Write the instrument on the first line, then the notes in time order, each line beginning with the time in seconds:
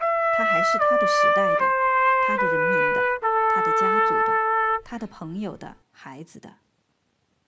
trumpet
0.00 E5
0.79 D5
1.59 C5
2.37 B4
3.22 A4